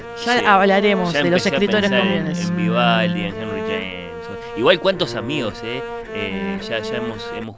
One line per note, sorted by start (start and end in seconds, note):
0.00 0.54 A#3
0.54 1.09 A3
1.09 1.64 A#3
1.65 2.19 G3
2.19 3.30 F3
3.31 3.82 A3
3.82 4.92 A#3
4.94 5.49 A#2
5.50 6.05 A#3
6.06 6.31 A3
6.31 6.58 G3
6.61 7.14 A3
7.14 7.42 A#3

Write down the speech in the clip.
ya sí. hablaremos Ya de los a escritores pensar comunes. En, en Vivaldi, en Henry James. Igual cuántos amigos, ¿eh? Eh, ya ya hemos, hemos